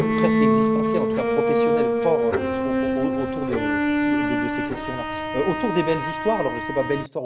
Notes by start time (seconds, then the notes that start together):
0.00 A3
1.17 A#3
2.35 C4
3.54 D4
4.73 D#4